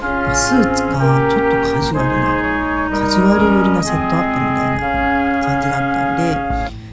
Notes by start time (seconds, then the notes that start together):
0.00 C#4 F4 G#4
0.50 C4
0.98 A#3 G4 A#4
1.93 G#3 D#4 G#4 C5
2.41 C#5
2.89 G3 A#4 D#5
3.34 C#4
3.84 G#3 C4 G#4
4.78 C#3 C#4 F5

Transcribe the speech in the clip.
まあ、スーツかちょっとカジュアルなカジュアル寄りなセットアップみたいな感じだったんで